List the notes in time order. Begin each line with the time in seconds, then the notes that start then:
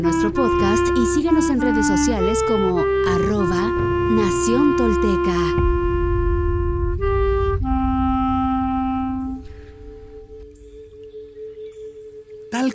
0.00 E4
0.32 F4
1.22 E4
1.55 D4
2.15 A4
2.73 G4
3.36 F4
6.98 G4
7.60 C4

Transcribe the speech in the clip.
nuestro podcast y síguenos en redes sociales como arroba Nación Tolteca. Tal